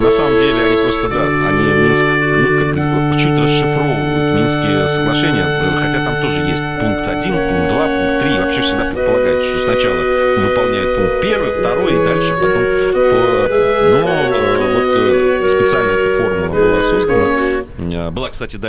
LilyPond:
<<
  \new Staff \with { instrumentName = "oboe" } { \time 4/4 \tempo 4 = 109 cis''2 d''2~ | d''4 fis''2.~ | fis''1~ | fis''1~ |
fis''16 dis''2.~ dis''8.~ | dis''4. cis''2 dis''8~ | dis''8 e''4 fis''8 e''8 dis''4 cis''8~ | cis''2 b'4 cis''4 | }
  \new Staff \with { instrumentName = "clarinet" } { \time 4/4 a'1 | fis'4 a'2.~ | a'1~ | a'4~ a'16 cis''2~ cis''8.~ |
cis''16 b'2.~ b'8.~ | b'2~ b'8 ais'4 b'8~ | b'4. cis''4. b'4 | ais'2 gis'4. fis'8 | }
  \new Staff \with { instrumentName = "viola" } { \time 4/4 e'2 fis'2~ | fis'4 d'2.~ | d'1~ | d'4~ d'16 cis'2~ cis'8.~ |
cis'16 fis'2.~ fis'8.~ | fis'8 gis'2 fis'4.~ | fis'8 gis'4 fis'2~ fis'8~ | fis'2 dis'4 cis'4 | }
  \new Staff \with { instrumentName = "tuba" } { \time 4/4 a2 d2~ | d1~ | d1~ | d16 d'4 ais2~ ais8.~ |
ais16 b2.~ b8. | ais8 gis8 fis8 e4 fis4 b8 | ais8 gis4 ais4 b4. | fis2 gis4 ais4 | }
>>